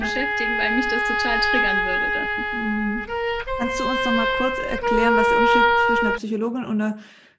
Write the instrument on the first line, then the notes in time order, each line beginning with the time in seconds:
oboe
0.00 G#4
3.08 A#4
3.46 C5
4.82 A#4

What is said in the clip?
beschäftigen, weil mich das total triggern würde dann. Mhm. Kannst du uns noch mal kurz erklären, was der Unterschied zwischen einer Psychologin und einer